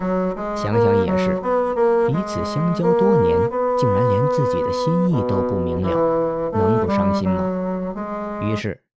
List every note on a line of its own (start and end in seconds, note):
0.00 0.35 F#3
0.35 0.71 G#3
0.71 1.06 A#3
1.06 1.41 F#3
1.42 1.75 B3
1.75 2.10 A#3
2.12 2.82 G#3
2.82 3.50 A#3
3.50 5.09 B3
5.11 5.81 B2
5.82 6.51 E3
6.51 6.86 A3
6.86 7.22 G3
7.24 7.94 F#3
7.94 8.62 G#3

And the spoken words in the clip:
想想也是，彼此相交多年，竟然连自己的心意都不明了，能不伤心吗？于是。